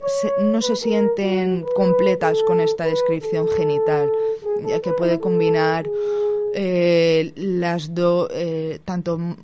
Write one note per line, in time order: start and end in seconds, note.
0.00 0.60 C#5
0.60 0.80 B4
0.82 1.21 A#4
1.21 1.61 F#4
1.61 2.19 B4
2.19 2.79 A4
2.80 3.20 B4
3.21 4.41 A4
4.42 4.62 G#4
4.63 4.83 A4
4.83 5.00 B4
5.00 5.19 E4
5.19 5.79 A4
5.81 6.61 G#4